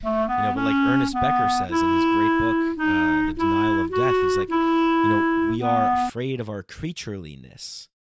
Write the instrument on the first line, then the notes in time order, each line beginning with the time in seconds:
clarinet
0.03 A3
0.27 B3
0.55 C#4
1.11 B3
1.69 E4
2.76 D#4
3.36 E4
3.89 F#4
4.48 E4
5.58 B3